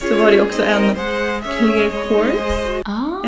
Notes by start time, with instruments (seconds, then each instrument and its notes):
0.00 cello C#4, viola F4, violin G#4 C#5
0.48 cello C4, viola D#4, violin D#5
0.72 violin A#4
0.93 cello G#3, viola G#4, violin C5 F#5
1.41 cello C#4, violin C#5 E5
1.90 cello G#3, violin D#5
2.13 viola D#4
2.35 viola G#4, violin C5
2.63 viola F#4